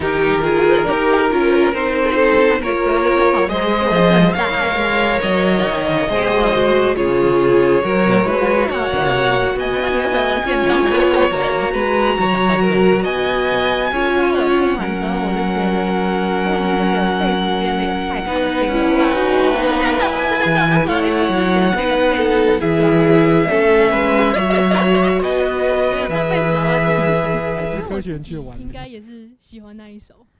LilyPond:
<<
  \new Staff \with { instrumentName = "violin" } { \time 4/4 \tempo 4 = 69 ais'2 c''4 cis''4 | dis''4 f''4 dis''2 | cis''2 fis''4 gis''4~ | gis''4 ais''2 gis''4~ |
gis''8 fis''2.~ fis''8~ | fis''2. gis''4 | fis''2 e''2~ | e''4 dis''4 e''2 | }
  \new Staff \with { instrumentName = "violin" } { \time 4/4 g'8 gis'8 ais'4. a'8 ais'4 | c''4 cis''2 c''4 | gis'4 ais'8 b'8 cis''4 dis''4 | cis''4. b'8 cis''8 ais'8 dis''4 |
cis''4 ais'2.~ | ais'4 b'2. | cis''4 b'8 a'8 gis'4 a'8 b'8 | cis''4 b'2. | }
  \new Staff \with { instrumentName = "viola" } { \time 4/4 dis'8 f'8 g'8 f'8 dis'4 f'4 | gis'4 ais'2 gis'8 fis'8 | f'4 fis'2. | f'4 fis'2. |
f'4 cis'2.~ | cis'4 dis'8 e'8 fis'8 dis'8 e'4~ | e'4 dis'4 e'4 cis'4 | fis'2 gis'2 | }
  \new Staff \with { instrumentName = "cello" } { \time 4/4 dis4 dis'8 cis'8 c'4 ais4 | gis8 f8 ais8 gis8 fis8 dis8 gis4 | cis4 fis8 gis8 ais4 b4 | cis'8 b8 ais8 gis8 fis4 b4 |
cis'4 fis2.~ | fis4 b8 cis'8 dis'8 b8 e'8 e8 | a8 fis8 b4 e4 a8 gis8 | fis4 b4 e2 | }
>>